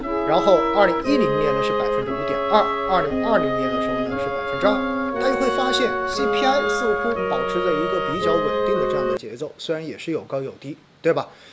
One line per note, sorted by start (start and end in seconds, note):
0.00 1.02 C#4
0.00 1.05 E4
0.00 0.53 G#4
0.00 1.03 E5
0.53 1.02 A#4
1.02 2.06 G#3
1.02 5.12 G#4
1.02 2.04 C5
1.02 2.04 D#5
2.06 3.08 C#4
2.06 3.08 C#5
2.06 3.08 E5
3.09 4.11 C4
3.09 4.08 D#5
3.09 4.09 D#5
4.08 4.61 C#4
4.08 8.15 C#5
4.08 5.11 F5
4.61 5.11 C4
5.11 6.13 A#3
5.11 6.14 F#4
5.11 6.16 F#5
6.14 7.15 G#3
6.14 7.14 G#4
6.14 7.15 F5
7.14 8.17 F#3
7.14 8.16 A#4
7.14 9.17 D#5
8.17 9.17 G#3
8.17 8.68 G#4
8.17 9.17 C5
8.72 9.17 F#4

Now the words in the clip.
然后二零一零年呢是百分之五点二，二零二零年的时候呢是百分之二。大家会发现 CPI 似乎保持着一个比较稳定的这样的节奏，虽然也是有高有低，对吧？